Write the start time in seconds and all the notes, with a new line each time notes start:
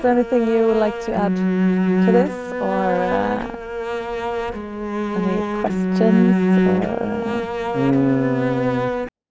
0.00 A#3
1.15 F#3
2.26 B3
3.42 A#3
4.53 G#3
5.68 F#3
6.85 A#3
7.93 B3